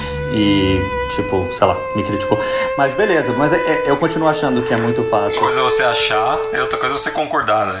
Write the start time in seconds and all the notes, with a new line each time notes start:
0.00 B4
1.60 C5
3.20 B4
4.02 A4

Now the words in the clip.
e, tipo, sei lá, me criticou. Mas beleza, mas é, é, eu continuo achando que é muito fácil. Uma coisa é você achar, e outra coisa é você concordar, né?